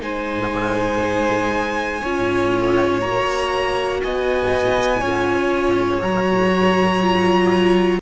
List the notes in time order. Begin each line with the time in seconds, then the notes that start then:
0.00 G#3 D#4 C5 G#5
2.01 C#4 F4 C#5
3.00 A#3 F#4 A#5
4.02 B3 D#5 G#5
4.99 C#4 F4 C#5
6.02 F#3 F#4 A#5
7.01 F4